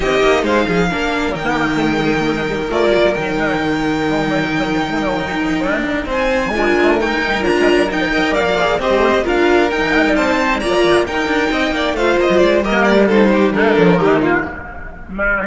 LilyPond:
<<
  \new Staff \with { instrumentName = "violin" } { \time 4/4 \tempo 4 = 133 dis''4 f''2 g''4~ | g''2 d''4 g''4~ | g''1~ | g''4. gis''2 g''8~ |
g''8 ais''4 g''4 f''4 dis''8~ | dis''8 f''4 g''4 a''4 ais''8~ | ais''8 g''2 f''8 dis''8 d''8 | dis''8 d''8 c''4 ais'2 | }
  \new Staff \with { instrumentName = "violin" } { \time 4/4 g'4 c''8 gis'8 ais'2~ | ais'1~ | ais'1~ | ais'4. c''4 ais'4.~ |
ais'2 dis''8 d''4 c''8~ | c''8 ais'2 c''4 d''8~ | d''8 ais'4 dis''8 d''8 c''4. | ais'4 a'8 g'8 a'4 g'8 f'8 | }
  \new Staff \with { instrumentName = "viola" } { \time 4/4 dis'2 d'4 dis'4~ | dis'2 f'4 dis'4~ | dis'1~ | dis'2~ dis'8 f'4 dis'8~ |
dis'8 f'4 dis'8 ais'4 gis'8 g'8~ | g'8 f'4 dis'2 f'8~ | f'8 dis'2 f'4. | g'4 dis'4 d'4 dis'4 | }
  \new Staff \with { instrumentName = "cello" } { \time 4/4 c'8 ais8 gis8 f8 ais4 dis4~ | dis2 ais4 dis4~ | dis2.~ dis8 dis'8~ | dis'8 d'4 c'4 d'4 dis'8~ |
dis'8 d'4 dis'4 ais4 c'8~ | c'8 d'4 dis'4 c'4 ais8~ | ais8 dis'8 d'8 c'8 ais8 a8 ais16 fis16 gis8 | g2~ g8 f8 dis4 | }
>>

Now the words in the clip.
ذلك. وتارة يريدون بالقول في الإيمان أو ما يصنفونه في الإيمان هو القول في مسائل الاعتقاد والأصول على الإطلاق. وكأن من هذا وهذا ما